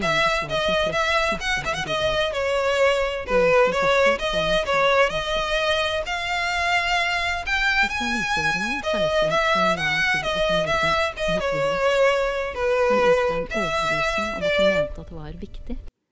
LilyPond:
\new Staff \with { instrumentName = "violin" } { \time 4/4 \tempo 4 = 129 e''4 dis''4 e''4 fis''8 e''16 fis''16 | dis''4 cis''2 b'4 | cis''4 dis''4 cis''4 dis''4~ | dis''4 f''2. |
g''4 gis''2 dis''4 | e''4 fis''4 dis''4 e''4 | dis''8 cis''2~ cis''8 b'4~ | b'4 e''2 d''4 | }